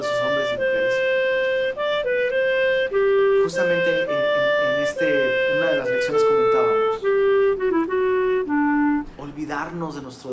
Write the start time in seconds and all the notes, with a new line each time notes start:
0.00 D5
0.57 C5
1.75 D5
2.04 B4
2.31 C5
2.90 G4
3.52 C5
4.06 D5
4.95 C5
5.83 B4
6.11 A4
7.01 G4
7.57 F#4
7.71 E4
7.87 F#4
8.45 D4